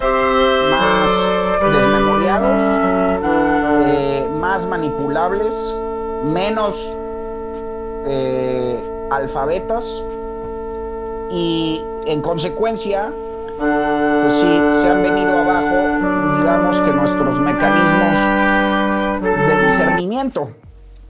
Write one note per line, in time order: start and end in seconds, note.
0.00 0.78 C4
0.00 0.79 G4
0.00 1.60 C5
0.00 0.79 E5
0.78 1.58 F#3
0.78 1.59 A4
0.78 2.38 D5
1.58 2.78 G3
1.58 2.38 G4
1.58 2.40 B4
2.38 3.18 C#4
2.38 17.57 A4
2.38 3.18 E5
2.81 3.21 F#3
3.20 3.59 E3
3.20 3.98 D4
3.20 3.99 F#5
3.59 3.99 D3
3.98 13.57 A3
3.98 13.58 C#4
3.98 13.59 E5
13.57 15.97 D3
13.57 19.58 D4
13.57 15.99 F#5
15.99 17.59 F#3
15.99 17.60 D5
17.57 19.20 G3
17.57 19.17 G4
17.57 19.20 B4
19.20 20.00 F#3
19.20 20.00 A4
19.58 19.98 C4